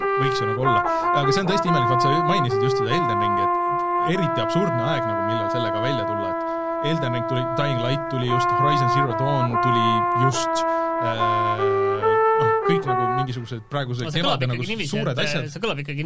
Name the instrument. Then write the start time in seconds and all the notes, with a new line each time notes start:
trombone
0.00 G4
0.64 F4
0.84 E4
1.03 F4
1.23 G4
1.48 E4
1.66 F4
2.48 G4
2.89 F4
4.13 E4
8.28 F4
9.08 E4
9.52 F4
10.33 E4
11.18 F4
11.58 G4
12.01 A4
12.62 G4
12.86 F#4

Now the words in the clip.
võiks ju nagu olla. aga see on tõesti imelik, vaat sa mainisid just seda Elden Ringi, et eriti absurdne aeg nagu, millal sellega välja tulla, et Elden Ring tuli, Dying Light tuli just, Horizon Zero Dawn tuli just äh, noh, kõik nagu mingisugused praeguse no, see kõlab kevade nagu niiviisi, suured et asjad, see kõlab ikkagi